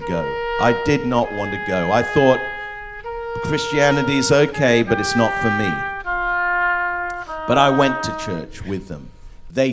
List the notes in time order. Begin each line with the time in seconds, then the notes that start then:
0.00 A#4
1.23 G#4
3.04 A#4
4.52 G#4
4.87 G4
6.04 F4
7.26 D#4